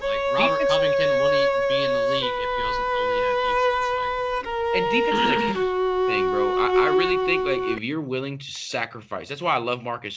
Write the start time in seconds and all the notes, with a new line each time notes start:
0.00 C#5
2.21 B4
4.44 A#4
5.55 F#4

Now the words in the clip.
Like Robert Defense- Covington wouldn't be in the league if he wasn't elite at defense. Like And defense is a thing, bro. I, I really think like if you're willing to sacrifice, that's why I love Marcus